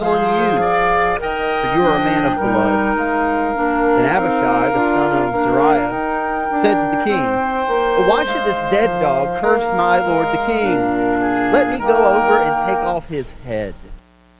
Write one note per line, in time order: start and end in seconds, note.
0.00 1.18 F3
0.00 1.18 G#4
0.00 0.60 C5
0.00 1.18 F5
0.60 1.19 D5
1.18 1.78 D#3
1.18 1.77 A#4
1.18 2.36 D#5
1.18 2.96 G5
1.78 2.37 F3
1.78 2.39 D4
2.36 2.95 G3
2.36 3.55 D#4
2.36 7.07 A#4
2.95 3.54 G#3
2.95 5.89 F5
3.55 4.15 A#3
3.55 4.14 D4
4.14 4.71 C4
4.14 4.73 D#4
4.71 5.30 D4
4.71 5.32 F4
5.31 5.89 A#3
5.31 5.91 D4
5.89 6.48 D#4
5.89 10.62 D#4
5.89 8.24 G5
6.50 7.07 D4
7.07 7.66 C4
7.07 9.43 C5
7.67 8.24 A#3
8.24 8.82 G#3
8.24 11.79 F5
8.82 9.41 F3
9.43 10.01 A#3
9.43 11.19 A#4
10.04 10.62 G#3
10.62 11.77 A#2
10.62 11.79 D4
11.20 11.78 G#4
11.77 12.95 D#3
11.77 12.99 A#3
11.77 12.96 A#4
11.77 12.97 G5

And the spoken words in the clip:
on you, for you are a man of blood. Then Abishai, the son of Zeruiah, said to the king, Why should this dead dog curse my lord the king? Let me go over and take off his head.